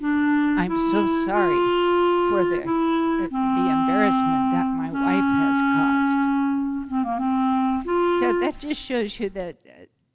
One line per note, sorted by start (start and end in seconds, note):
0.00 0.65 D4
0.66 1.31 E4
1.32 2.62 F4
2.63 3.28 E4
3.30 4.90 C4
4.90 6.85 C#4
6.87 7.03 C4
7.03 7.18 A#3
7.18 7.83 C4
7.84 8.50 F4